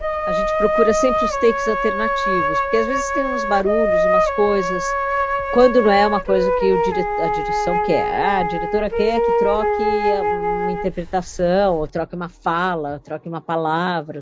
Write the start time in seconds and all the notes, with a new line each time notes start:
0.00 D#5
1.31 C#5
3.64 D#5
4.26 C#5
6.26 B4
6.59 A#4
6.91 G#4
8.91 A#4
9.58 G#4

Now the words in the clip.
a gente procura sempre os takes alternativos, porque às vezes tem uns barulhos, umas coisas quando não é uma coisa que dire... a direção quer. Ah, a diretora quer que troque uma interpretação, ou troque uma fala, troque uma palavra,